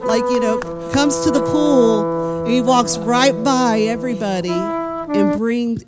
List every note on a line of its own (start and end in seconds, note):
0.00 0.61 B3
0.61 4.44 E3
4.46 5.07 E4
5.07 5.38 D4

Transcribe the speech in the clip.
like, you know, comes to the pool he walks right by everybody and brings